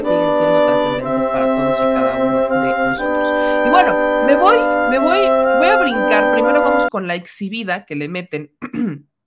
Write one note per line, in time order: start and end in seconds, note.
0.00 0.99 B3
0.00 0.98 D4
0.00 6.89 G4
0.00 1.01 D5
0.99 2.96 C4
0.99 2.97 C4
0.99 2.49 E5
2.49 2.97 F5
2.97 4.94 B3
2.97 4.94 D4
2.97 4.45 G5
4.47 4.95 F5
4.95 5.91 C4
4.95 5.93 C4
4.95 5.44 E5
5.44 5.90 F5
5.90 6.89 B3
5.90 6.89 D4
5.90 6.39 G5
6.43 6.89 F5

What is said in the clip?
siguen siendo trascendentes para todos y cada uno de nosotros. Y bueno, me voy, me voy, voy a brincar. Primero vamos con la exhibida que le meten